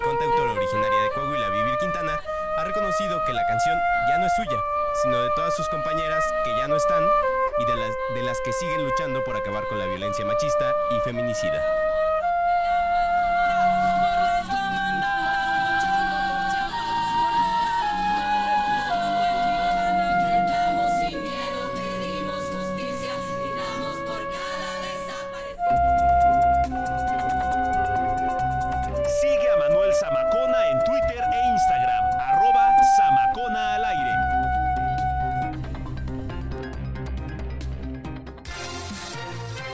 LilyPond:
\new Staff \with { instrumentName = "flute" } { \time 4/4 \tempo 4 = 54 ais'8 c''8 d''4 dis''4 f''4 | d''4 dis''4 d''8 c''16 d''16 c''4~ | c''4 d''4 dis''4 f''4~ | f''4 g''2 ais''4 |
gis''4 f''2 cis''4~ | cis''2. f''4 | fis''2 d''4 e''4 | fis''4 g''4 fis''2 | }